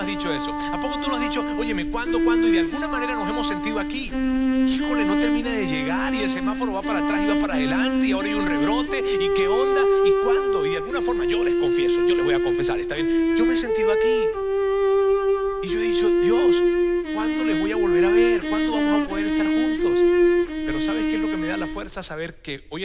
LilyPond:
\new Staff \with { instrumentName = "viola" } { \time 4/4 \tempo 4 = 88 d'2. e'4 | d'2 c'4 d'4 | c'2 d'4 c'4 | d'4 g'2. |
f'2. e'4 | a'4 g'2 f'4~ | f'4 dis'4 f'4 dis'8 d'8 | dis'4 f'4 dis'2 | }